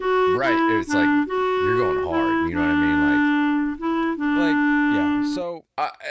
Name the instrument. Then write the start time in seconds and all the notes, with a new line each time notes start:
clarinet
0.00 F#4
0.41 E4
0.86 D4
1.26 F#4
2.08 E4
2.52 D4
3.77 E4
4.17 D4